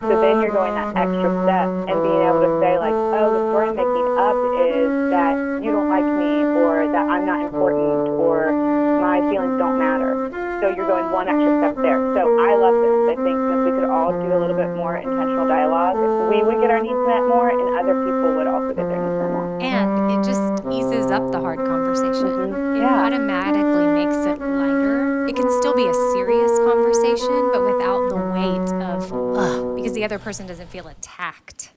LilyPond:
\new Staff \with { instrumentName = "bassoon" } { \time 4/4 \tempo 4 = 64 a8 gis8 fis4 e4 a4 | b4 cis'4 d'2 | d4 d'4 c'4 f'8 e'8 | d'8 c'8 ais4 c'4 f4 |
c'4 a4 b4 c'4 | f4 g4 c4 c'4 | cis'4 d'4 cis'4 b4 | ais4 b4 fis4 b,4 | }